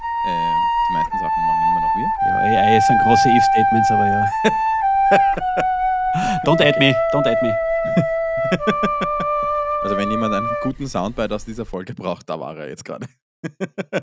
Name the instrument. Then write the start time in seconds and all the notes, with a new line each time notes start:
flute
0.00 A#5
1.10 A5
2.16 G5
4.30 A5
4.81 G5
5.38 F#5
6.43 E5
8.58 D5